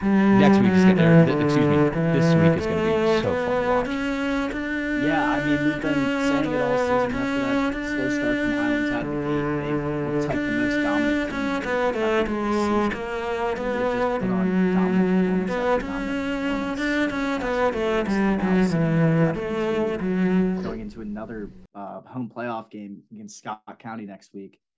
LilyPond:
\new Staff \with { instrumentName = "cello" } { \time 4/4 \tempo 4 = 93 g4 fis8 e8 d4 e4 | a4 b4 cis'4 d'4~ | d'4 cis'4 b4 cis'4 | d'2 d2 |
d'4. cis'8 b8 a8 gis4 | ais4 b4 fis2 | b8 cis'4. d'8 cis'8 b8 a8 | g8 fis8 e4 a4 fis4 | }